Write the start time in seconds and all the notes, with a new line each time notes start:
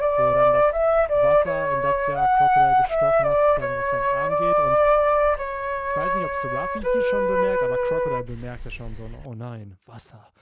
0.00 D5
0.72 E5
1.08 D5
1.44 C#5
2.15 F#5
2.89 E5
3.23 D5
3.60 C#5
4.29 D5
5.37 C#5
6.83 B4